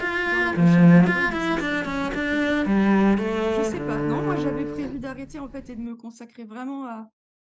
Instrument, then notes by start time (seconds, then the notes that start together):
cello
0.00 F4
0.56 F3
1.06 F4
1.32 E4
1.60 D4
1.85 C#4
2.14 D4
2.65 G3
3.18 A3
3.73 D3